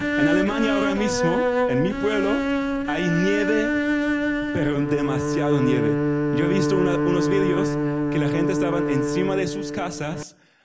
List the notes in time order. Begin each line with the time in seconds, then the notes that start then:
0.00 D4
0.48 C#4
0.96 B3
1.90 C#4
2.85 D4
4.74 D3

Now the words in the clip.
En Alemania ahora mismo, en mi pueblo, hay nieve pero demasiado nieve. Yo he visto unos vídeos que la gente estaba encima de sus casas